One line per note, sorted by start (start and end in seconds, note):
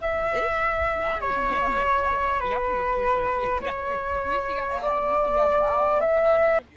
0.01 1.20 E5
1.20 2.39 C#5
2.39 3.59 B4
3.60 4.80 C#5
4.81 6.00 D5
6.00 6.59 E5